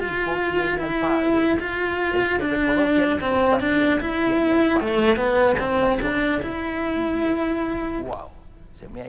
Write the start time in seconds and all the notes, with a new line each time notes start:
0.00 F4
0.78 E4
1.59 F4
2.39 D4
3.20 C4
3.60 D4
4.00 E4
4.80 A3
5.16 B3
5.59 C4
6.01 D4
6.41 E4